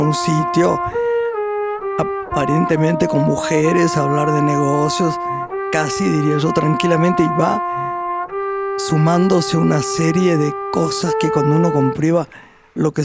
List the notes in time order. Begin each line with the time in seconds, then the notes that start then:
0.00 F4
0.91 A#4
1.33 G#4
1.80 G4
2.30 F4
2.74 D#4
3.63 F4
5.50 G4
6.43 F4
8.29 G4
11.04 A4